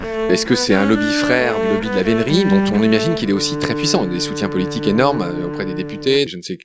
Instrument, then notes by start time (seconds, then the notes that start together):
cello
0.00 A3
0.48 B3
0.70 C#4
0.93 D4
1.37 A3
1.83 B3
2.03 A3
2.29 G3
2.76 A3
3.22 D3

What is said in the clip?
Est-ce que c'est un lobby frère du lobby de la vénerie, dont on imagine qu'il est aussi très puissant, des soutiens politiques énormes euh, auprès des députés, je ne sais